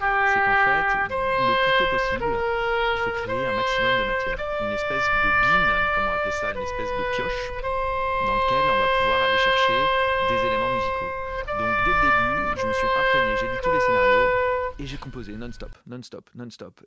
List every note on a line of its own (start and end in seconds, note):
0.00 1.09 G4
1.10 2.19 C5
2.20 3.27 A#4
3.27 4.36 C5
4.37 6.55 D5
6.55 7.62 B4
7.62 11.44 C5
11.46 12.56 D5
12.56 13.62 C5
13.62 14.71 B4